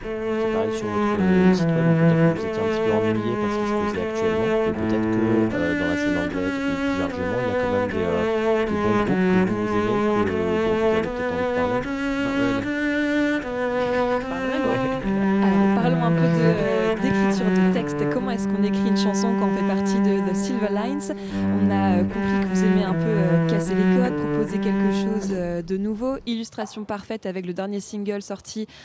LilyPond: \new Staff \with { instrumentName = "cello" } { \time 4/4 \tempo 4 = 76 a4 gis8 fis8 e4 a4 | gis4 a4 a,4 d'4 | cis'4 b4 a4 gis8 fis8 | gis4 a4 b4 cis'4 |
d'4 b4 c'4 g4 | e4 a8 g8 fis8 d8 g4~ | g2. g,4 | g8 fis8 e4 fis8 d8 g4 | }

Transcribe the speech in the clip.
C'est pareil sur votre euh, site web, on peut dire que vous étiez un petit peu ennuyé par ce qui se faisait actuellement, mais peut-être que euh, dans la scène anglaise ou plus largement, il y a quand même des, euh, des bons groupes que vous vous aimez, que, dont vous avez peut-être envie de parler là? Not really. Pas vraiment. Ouais. Alors, parlons un peu de, euh, d'écriture de texte. Comment est-ce qu'on écrit une chanson quand on fait partie de The Silver Lines? On a euh, compris que vous aimez un peu euh, casser les codes, proposer quelque chose euh, de nouveau. Illustration parfaite avec le dernier single sorti,